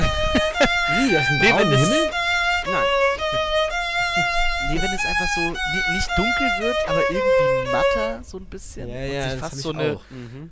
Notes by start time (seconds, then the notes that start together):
0.00 D#5
0.53 F5
1.07 G5
1.57 D#5
2.11 F5
2.65 C#5
3.18 D#5
3.70 F5
4.76 F#5
4.98 G#5
5.54 F#5
6.08 F5
6.60 D#5
6.87 C#5
7.13 C5
7.65 C#5